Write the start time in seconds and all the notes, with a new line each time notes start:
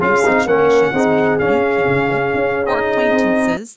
0.00 C#4 F4 G#4 F5
0.25 C4 D#4
0.45 A#3 C#4 A#4 F#5
0.92 C4 D#4 G#4
1.39 C#4 F5
1.86 C#3
2.34 C#4
2.66 D#4 D#5
3.10 C4